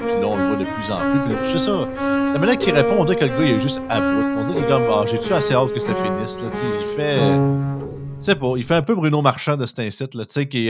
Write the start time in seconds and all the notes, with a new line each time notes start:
0.00 A#3
0.33 C#4
0.63 D#4
0.97 C#4
1.32 C4
1.95 C#4
2.63 A#3
3.27 C4
3.90 C#4
4.58 A#3
5.24 G#3
5.86 F#3
6.52 G#3
7.17 C#3